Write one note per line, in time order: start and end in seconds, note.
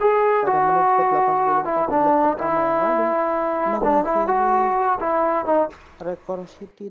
0.00 0.46 G#4
0.46 1.64 F#4
1.64 1.88 E4
1.90 2.37 D4
2.38 3.81 E4
3.83 4.04 D4
4.04 4.27 E4
4.27 4.98 F#4
5.00 5.45 E4
5.45 5.69 D#4